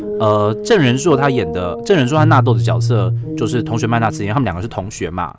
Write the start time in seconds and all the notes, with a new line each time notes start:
0.00 G#3
1.09 A#3
2.15 A#2
3.22 D#3